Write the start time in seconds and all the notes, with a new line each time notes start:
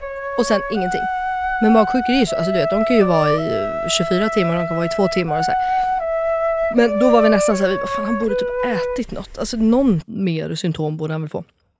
0.00 C#5
0.74 F#5
2.26 E5
3.01 D5
3.37 E5
5.25 F#5
5.99 E5
6.75 D5
7.50 C#5
8.27 B4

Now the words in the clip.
och sen ingenting. Men magsjukor är ju så, alltså du vet, de kan ju vara i eh, 24 timmar, de kan vara i två timmar och så här. Men då var vi nästan såhär, vi bara, fan han borde typ ätit något. Alltså någon mer symptom borde han väl få.